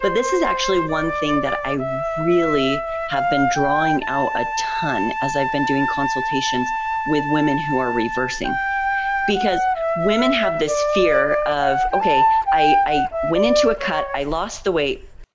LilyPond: \new Staff \with { instrumentName = "flute" } { \time 4/4 \tempo 4 = 135 c''2 d''2 | e''2. f''4 | g''4 a''2.~ | a''1~ |
a''2. g''4~ | g''4 fis''4 e''2 | d''2 fis''8. g''16 a''4 | g''4 fis''8 e''8 d''4 cis''4 | }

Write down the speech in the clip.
But this is actually one thing that I really have been drawing out a ton as I've been doing consultations with women who are reversing. Because women have this fear of, okay, I, I went into a cut, I lost the weight.